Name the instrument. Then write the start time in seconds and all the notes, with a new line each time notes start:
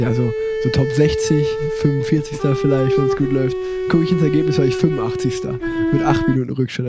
viola
0.01 A4
2.39 G4
3.20 F#4
5.60 E4